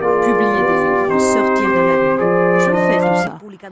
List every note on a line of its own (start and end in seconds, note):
0.00 0.55 A#3
0.00 1.09 F4
0.00 0.53 G#4
0.00 1.09 D5
0.53 1.10 B3
0.53 1.62 G4
1.09 2.19 C4
1.09 1.63 D#4
1.09 2.18 C5
1.63 2.17 G4
1.63 3.27 C5
2.17 3.27 F3
2.17 2.70 G#4
2.17 2.73 D5
2.70 3.25 D4
2.70 3.00 D#5
3.01 3.27 F5